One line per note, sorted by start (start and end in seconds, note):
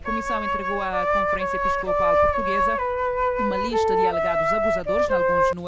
0.04 0.92 C#5
0.92 1.38 D5
1.38 1.85 C#5
1.86 2.32 D5
2.32 2.77 C#5
2.77 3.70 B4
3.71 4.11 A4
4.11 4.80 E5
4.85 5.08 D5
5.08 5.53 C5